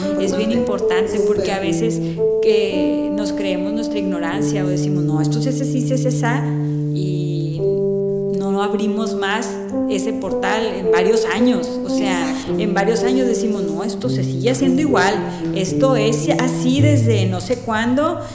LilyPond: \new Staff \with { instrumentName = "tuba" } { \time 4/4 \tempo 4 = 111 d'8 cis'8 b8 a8 gis8 fis8 e4 | a4 d'2. | d1~ | d2 g2~ |
g2 c'4 b4 | a4 b4 c'4 f4 | g2 c4 f8 g8 | f8 e8 d4 e4 a,4 | }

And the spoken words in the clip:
es bien importante porque a veces que nos creemos nuestra ignorancia o decimos, no, esto es así, es esa, y no abrimos más ese portal en varios años. O sea, en varios años decimos, no, esto se sigue haciendo igual, esto es así desde no sé cuándo